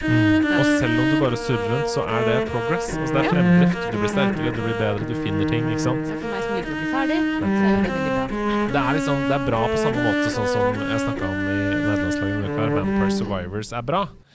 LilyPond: \new Staff \with { instrumentName = "cello" } { \time 4/4 \tempo 4 = 145 dis'4 d'4 dis'4 ais4~ | ais4 a4 ais4 dis4 | f4 ais8 gis8 g8 dis8 ais4 | dis2. ais4 |
dis'2 g4 c'4 | gis4 cis'2 a4 | d'4 b4 cis'4 d'4~ | d'2 d4 g4 | }